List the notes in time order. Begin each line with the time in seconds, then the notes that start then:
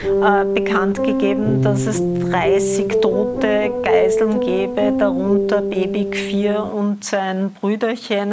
0.02 G3
0.95 C4
1.45 C3
1.93 F3
2.42 G3
2.89 A3
3.11 B3
3.35 C4
3.62 B3
3.86 A3
4.32 B3
4.79 C4
5.25 G3